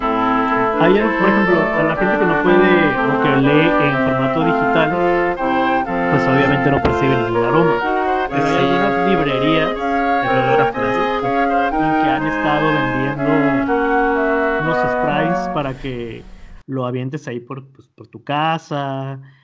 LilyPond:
<<
  \new Staff \with { instrumentName = "flute" } { \time 4/4 \tempo 4 = 123 a'4. b'8 c''4 d''4~ | d''4 b'4 c''4 d''4 | e''4 f''2 g''4 | f''2. cis''4 |
fis''4 f''2 dis''4 | f''4 g''4 gis''4 f''4 | g''4 gis''2 e''4 | fis''4 e''4 dis''4 cis''4 | }
  \new Staff \with { instrumentName = "oboe" } { \time 4/4 e'2 a'2 | g'8 fis'8 g'4. fis'8 g'4~ | g'4 f'4 a'4 c''4 | a'2 c''4 ais'4~ |
ais'8 c''8 cis''2 dis''4 | cis''2 dis''4 cis''8 c''8 | ais'4 c''2 gis'4 | fis'1 | }
  \new Staff \with { instrumentName = "clarinet" } { \time 4/4 c'4. d'8 e'4 a4 | d'2 c'4 d'4 | c'2 f'4 e'4 | c'2 f'2 |
fis'4 gis'2.~ | gis'4 ais'4 gis'2 | dis'2. cis'4~ | cis'2 b4 ais4 | }
  \new Staff \with { instrumentName = "bassoon" } { \time 4/4 a,4 a4. g8 fis8 e8 | d4 g4 a4 b4 | c'4 a4 f4 c4 | f2 a4 ais4 |
dis'4 cis'2 c'4 | cis'4 c'8 ais8 c'4 cis'4 | dis'4 gis2 cis'4 | ais2 b4 fis4 | }
>>